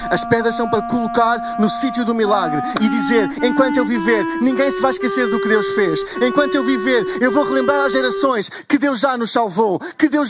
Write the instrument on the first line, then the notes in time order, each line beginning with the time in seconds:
clarinet
0.00 A#3
2.22 B3
2.76 C#4
3.35 D4
3.90 E4
4.46 F#4
4.97 G4
6.11 F#4
7.24 G4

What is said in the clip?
As pedras são para colocar no sítio do milagre e dizer: enquanto eu viver, ninguém se vai esquecer do que Deus fez. Enquanto eu viver, eu vou relembrar às gerações que Deus já nos salvou, que Deus